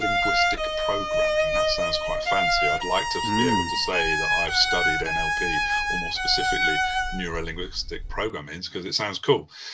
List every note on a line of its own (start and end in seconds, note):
0.00 0.56 F5
0.57 2.25 D#5
2.25 2.80 F5
2.80 3.92 A#5
3.92 4.47 G#5
4.47 5.03 F#5
5.05 6.15 G#5
6.15 7.27 F#5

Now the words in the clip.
linguistic programming. That sounds quite fancy. I'd like to mm. be able to mm. say that I've studied NLP, or more specifically, neuro linguistic programming, because it sounds cool.